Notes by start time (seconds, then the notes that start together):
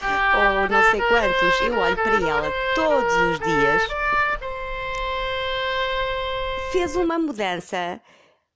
0.01 G4
0.69 A4
0.98 A#4
1.21 C5
1.71 A#4
1.96 A4
2.20 A#4
2.42 C5
2.89 A#4
3.40 A4
3.88 D5
4.41 C5